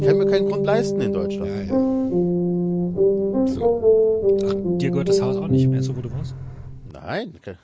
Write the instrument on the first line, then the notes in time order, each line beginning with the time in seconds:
tuba
0.00 G3
1.70 C4
2.10 F3
2.95 G3
3.33 C4
3.61 A#3
3.81 A3
4.22 G3
4.64 F3
5.05 G3
5.49 C3